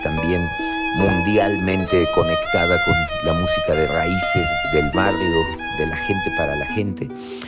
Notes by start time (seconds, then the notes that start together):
0.00 G#5
1.87 D#5
2.45 F5
3.08 D#5
3.73 F5
4.92 A#5
5.58 G#5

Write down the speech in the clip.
también mundialmente conectada con la música de raíces del barrio, de la gente para la gente,